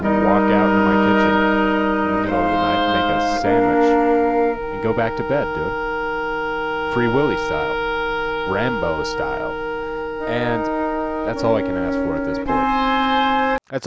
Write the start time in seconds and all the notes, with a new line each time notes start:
0.00 G3 D#4 A#4 D#5
2.24 G#3 C5 F5
3.42 A#3 D4 A#4
4.55 D#3 D#4 G5
10.18 D#4
11.34 C#4
12.45 C4 C5 G#5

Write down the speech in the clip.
walk out into my kitchen in the middle of the night, make a sandwich, and go back to bed, dude. Free Willy style, Rambo style, and that's all I can ask for at this point. That's